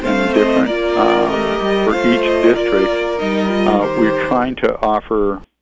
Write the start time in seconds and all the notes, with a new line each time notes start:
0.00 A3 C4 C5 F5
0.33 D#5
0.64 A#3 F4 A#4 D5
1.27 A3 G4 D#5
1.61 G3
1.90 A3 F4 C5 F5
2.24 D#5
2.53 A#3 A#4 D5
3.17 G3 D#4 D#5
3.48 F4
3.79 D#3 G4 C5